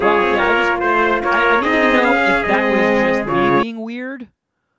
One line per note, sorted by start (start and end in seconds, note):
0.00 0.19 C#4
0.00 1.61 F4
0.00 0.38 G#4
0.00 0.79 C#5
0.20 0.40 C4
0.38 0.82 A#3
0.38 0.79 A#4
0.79 1.22 A3
0.79 1.20 C5
0.79 1.24 C5
1.23 1.64 A#3
1.23 1.61 A#4
1.23 1.64 C#5
1.61 2.03 C4
1.61 2.03 D#4
1.61 3.63 G#4
1.61 2.04 D#5
2.03 2.44 C#4
2.03 2.45 C#4
2.03 2.43 F5
2.43 3.27 G#3
2.43 3.26 C4
2.43 3.25 D#5
3.26 3.63 C#3
3.26 3.63 F4
3.26 3.63 C#5